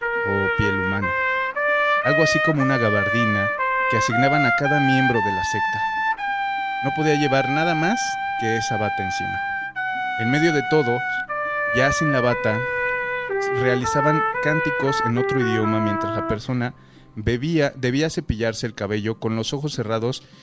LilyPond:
\new Staff \with { instrumentName = "trumpet" } { \time 4/4 \tempo 4 = 117 ais'2 c''4 d''4 | dis''4 d''2 c''4 | f''4 g''4 a''2 | g''1~ |
g''2. fis''4~ | fis''2 d''2 | b'2 g'4 a'4 | b'4 a'8 g'8 fis'8 e'4. | }